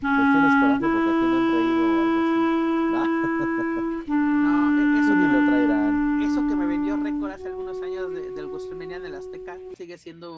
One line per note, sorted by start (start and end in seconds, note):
0.02 0.79 C#4
0.79 4.03 E4
4.07 7.31 D4
7.31 9.74 F#4